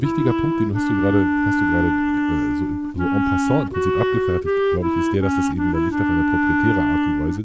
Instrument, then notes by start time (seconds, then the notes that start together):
clarinet
0.00 E4
0.71 D4
2.95 C#4
3.71 F#4
4.42 G4
4.79 E4
5.17 C#4
5.55 D4
5.72 E4
5.91 D4